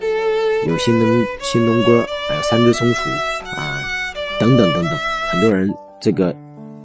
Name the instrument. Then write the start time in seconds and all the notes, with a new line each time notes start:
violin
0.00 A4
0.68 B4
1.39 C#5
2.07 D5
2.73 E5
3.45 F#5
4.14 D5
4.82 E5